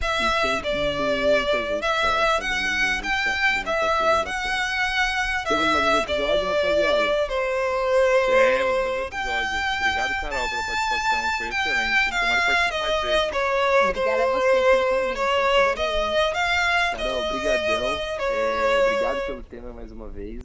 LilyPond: \new Staff \with { instrumentName = "violin" } { \time 4/4 \tempo 4 = 99 e''4 d''2 e''4 | fis''4 g''4 e''4 fis''4~ | fis''4 e''4 d''2 | c''2. g''4~ |
g''4 a''2 g''4 | f''4 dis''4 cis''4 c''4~ | c''4 cis''4 dis''4 f''4 | dis''2 cis''2 | }